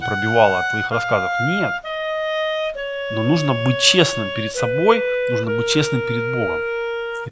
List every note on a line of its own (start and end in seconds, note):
0.00 0.90 F#5
0.90 1.81 F5
1.83 2.74 D#5
2.74 4.55 C#5
4.55 5.45 B4
5.45 7.27 A#4